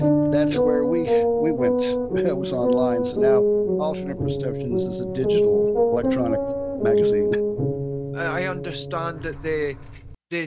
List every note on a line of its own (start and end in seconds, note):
0.00 0.52 D4
0.54 1.06 B3
1.06 1.57 A#3
1.57 2.09 B3
2.11 2.62 F#3
2.62 3.14 B3
3.15 3.66 G#3
3.66 4.18 F#3
4.19 4.70 C#3
4.70 5.22 F#3
5.22 5.74 G#3
5.74 6.00 A#3
6.02 6.27 C4
6.27 6.78 C#4
6.78 7.57 G#3
7.58 9.14 C#3